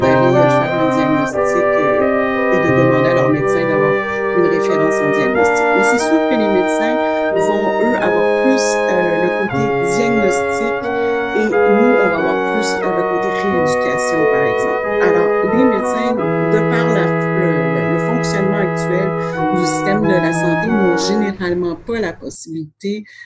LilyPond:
<<
  \new Staff \with { instrumentName = "trumpet" } { \time 4/4 \tempo 4 = 90 g''2 d''4 dis''4~ | dis''4 d''2 dis''4 | f''4 g''2 ais''4 | gis''2~ gis''16 f''4.~ f''16~ |
f''16 fis''4 f''4 fis''4 dis''8.~ | dis''1~ | dis''16 e''2.~ e''8.~ | e''4 fis''4 gis''4 fis''8 fis'8 | }
  \new Staff \with { instrumentName = "horn" } { \time 4/4 c''8 d''8 dis''4 d''4. b'8 | c''4 b'4 ais'2~ | ais'1 | c''2~ c''16 gis'4.~ gis'16~ |
gis'16 ais'4 b'4 ais'4.~ ais'16~ | ais'16 b'2.~ b'8.~ | b'1~ | b'2. ais'4 | }
  \new Staff \with { instrumentName = "trombone" } { \time 4/4 dis'8 d'8 c'4 g'2~ | g'1 | d'4 dis'2.~ | dis'2~ dis'16 cis'4.~ cis'16~ |
cis'4~ cis'16 gis'4 cis'4 fis'8.~ | fis'2~ fis'16 gis'4 a'8 fis'16~ | fis'16 gis'2.~ gis'8.~ | gis'4 fis'4 e'8 dis'8 cis'4 | }
  \new Staff \with { instrumentName = "tuba" } { \time 4/4 c4 c'4 b4 c'4 | c4 g2. | ais4 dis'2 g4 | gis2~ gis16 cis4 cis'8.~ |
cis'16 ais4 gis4 fis4.~ fis16~ | fis16 b4 a4 gis4 b8.~ | b16 e2.~ e8.~ | e4 dis4 e4 fis4 | }
>>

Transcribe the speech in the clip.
d'aller euh, faire un diagnostic et de demander à leur médecin d'avoir une référence en diagnostic. Mais c'est sûr que les médecins vont, eux, avoir plus euh, le côté diagnostic et nous, on va avoir plus euh, le côté rééducation, par exemple. Alors, les médecins, de par le, fonctionnement actuel du système de la santé, n'ont généralement pas la possibilité